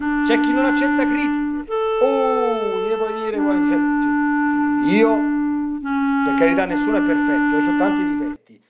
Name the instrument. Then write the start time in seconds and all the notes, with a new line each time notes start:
clarinet
0.00 D4
1.67 A4
3.33 D4
5.81 C#4
6.68 D4